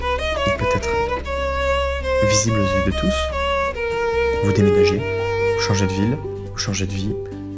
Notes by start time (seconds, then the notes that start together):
0.00 B4
0.18 D#5
0.36 C#5
0.59 B4
0.81 A#4
1.09 B4
1.25 C#5
2.02 C5
2.47 C#5
2.91 D#5
3.31 C#5
3.74 A#4
4.58 G#4
4.98 A#4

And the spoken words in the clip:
il peut être visible aux yeux de tous, vous déménagez, vous changez de ville, vous changez de vie,